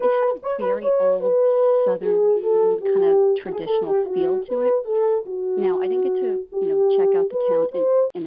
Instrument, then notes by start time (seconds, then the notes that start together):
horn
0.00 B4
0.42 C#5
0.60 B4
0.81 C#5
1.20 B4
2.01 G#4
2.42 A4
2.80 G4
3.45 F#4
3.52 G#4
3.66 A4
3.86 G4
4.05 F#4
4.48 B4
4.84 A4
5.25 F#4
6.52 G4
7.30 B4
7.71 C5